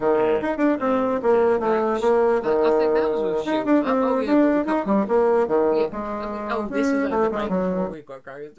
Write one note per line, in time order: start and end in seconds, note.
0.00 0.41 D#3
0.41 0.57 D#4
0.57 0.77 D4
0.80 1.20 C4
1.22 1.59 A#3
1.59 2.00 A3
2.01 2.41 A#3
2.43 3.44 D#3
3.45 3.65 D#4
3.65 3.84 D4
3.84 4.25 C4
4.25 4.65 D4
4.65 4.85 D#4
4.85 5.05 G3
5.07 5.47 A#3
5.47 5.88 D#3
5.92 6.69 G#3
6.69 7.09 C#4
7.10 7.30 A3
7.31 7.48 G#3
7.48 7.89 F#3